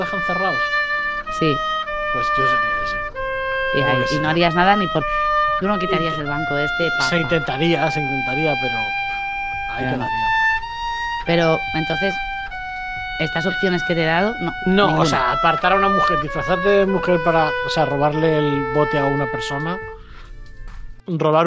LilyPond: \new Staff \with { instrumentName = "oboe" } { \time 4/4 \tempo 4 = 96 d''2 dis''4 d''4~ | d''4 c''2 dis''4 | d''4 dis''4 f''2 | g''1 |
a''4 ais''4 g''2 | fis''1 | e''4 d''4 cis''4 b'4~ | b'4 a'2. | }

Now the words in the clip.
dejan cerrados? Sí. Pues yo sería ese. Y, ¿Cómo ahí- que y sí, no no? harías nada ni por. Tú no quitarías el banco de este. pa- Se intentaría, se intentaría, pero ahí Pero quedaría. Pero entonces, estas opciones que te he dado, no. No, ninguna. o sea, apartar a una mujer, disfrazarte de mujer para, o sea, robarle el bote a una persona, robar